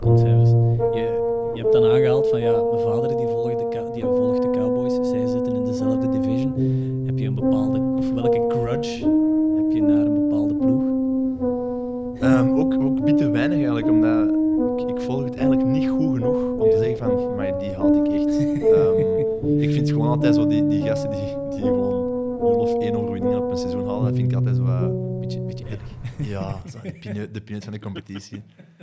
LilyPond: \new Staff \with { instrumentName = "tuba" } { \time 4/4 \tempo 4 = 75 ais,4 ais4 a4 ais4~ | ais4 b2~ b16 c'8.~ | c'16 c4 c'4 ais4 dis'8.~ | dis'16 d'4 c'4 b4 c'8.~ |
c'16 d'4 dis'4 b4 c'8.~ | c'16 b8 a8 b8 cis'8 d'4 a8.~ | a16 d4 d'8. cis'4 b4 | ais4 b4 b,4 fis4 | }